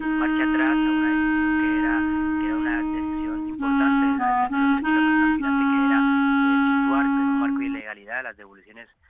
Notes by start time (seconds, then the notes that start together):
0.00 D#4
3.59 C#4
4.18 B3
4.49 C#4
4.81 D#4
5.38 C#4